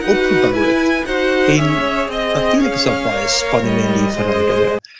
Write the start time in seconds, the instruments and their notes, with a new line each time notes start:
0.00 cello D#4, viola F#4, violin B4 F#5
0.51 cello E4, viola E4, violin G#5
1.05 cello D#4, viola F#4, violin C5 F#5
1.56 cello C#4, viola G#4, violin C#5 E5
2.08 cello C4, violin D#5
2.57 cello C#4, violin C#5 F5
3.09 cello A#3, viola A#4
3.62 cello G3, violin D#5
4.13 cello G#3, viola G#4, violin C5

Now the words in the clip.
opgebou het. En natuurlik is daar baie spanninge in die verhoudinge.